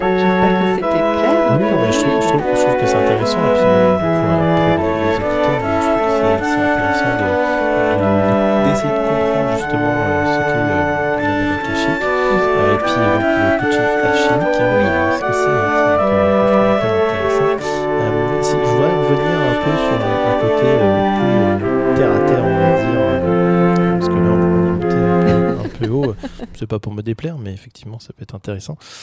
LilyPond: <<
  \new Staff \with { instrumentName = "clarinet" } { \time 4/4 \tempo 4 = 75 cis''4 e''4 cis''4 b'4 | e''4. d''8 cis''8 d''8 e''4 | fis''2 e''2 | fis''2 a''2 |
g''4 fis''4 g''4 fis''4 | e''2 d''2~ | d''2. g'4 | c''4 a'4 f'4 gis'4 | }
  \new Staff \with { instrumentName = "flute" } { \time 4/4 a'4 b'4. a'8 fis'4 | b'4 gis'4 a'2~ | a'4 b'2 a'4~ | a'2. d''4~ |
d''8 e''8 a'4 b'8 cis''8 d''4~ | d''4 cis''4 a'2~ | a'4 g'8 a'8 g'8 f'8 e'8 f'8 | g'8 e'8 f'4 c'4 f'4 | }
  \new Staff \with { instrumentName = "horn" } { \time 4/4 fis'4 e'2 d'8 cis'8 | b4 e'4. d'8 e'8 cis'8 | d'2. cis'4 | d'2~ d'8 e'8 fis'4 |
e'4 d'4. e'8 fis'8 d'8 | b'4 a'8 g'8 fis'2~ | fis'8 e'8 d'2 c'4~ | c'2 a4 c'4 | }
  \new Staff \with { instrumentName = "cello" } { \time 4/4 fis4 gis4 a4 b8 a8 | gis8 fis8 e4 a8 b8 cis'8 a8 | d'8 cis'8 b8 a8 g4 a4 | d2 d'8 cis'8 b8 a8 |
b8 cis'8 d'8 cis'8 b4 a4 | g4 a4 d2 | d'8 c'8 b8 a8 g4 c8 d8 | e8 c8 f4 f,4 f4 | }
>>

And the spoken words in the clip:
J'espère que c'était clair. Oui, pour mais vous, je, trouve, je, trouve, que c'est intéressant. Et puis même pour, pour les, les auditeurs, je trouve que c'est intéressant de, d'essayer de, comprendre justement euh, ce qu'est euh, l'anal akashique. Euh, et puis donc le coaching alchimique hein, aussi, hein, qui, donc, que je trouve hyper intéressant. si, je voudrais revenir un peu sur un, un côté plus terre à terre, on va dire euh, parce que là, on est, monté un peu, un peu haut. C'est pas pour me déplaire, mais effectivement, ça peut être intéressant.